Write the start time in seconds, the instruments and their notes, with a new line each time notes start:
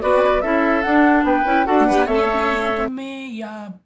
0.00 bassoon B3, clarinet F#4, oboe B4, flute D5
0.41 bassoon C#4, clarinet E4, oboe A4, flute E5
0.82 clarinet D4, bassoon D4, flute F#5
1.23 bassoon B3, oboe B4, flute G5
1.44 bassoon C#4, clarinet E4
1.65 bassoon D4, clarinet F#4, oboe A4, flute F#5
1.86 clarinet G4, oboe B4
2.06 bassoon A3, clarinet A4, oboe C#5, flute E5